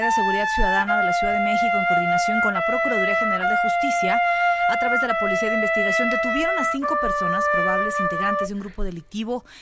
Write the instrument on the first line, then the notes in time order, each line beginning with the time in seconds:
trumpet
0.00 A5
0.87 F5
2.54 E5
3.41 F5
5.08 E5
6.81 D5